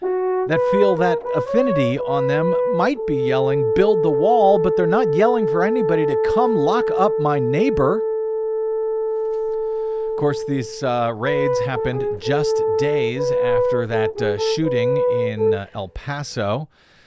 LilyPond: \new Staff \with { instrumentName = "horn" } { \time 4/4 \tempo 4 = 123 fis'4 b'4 ais'8 b'8 cis''4 | b'2 a'2~ | a'1~ | a'1~ |
a'1~ | a'2. b'4 | a'8 gis'8 a'2 b'4~ | b'8 a'8 gis'8 a'8 b'4. a'8 | }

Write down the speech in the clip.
that feel that affinity on them might be yelling, Build the wall, but they're not yelling for anybody to come lock up my neighbor course, these uh, raids happened just days after that uh, shooting in uh, El Paso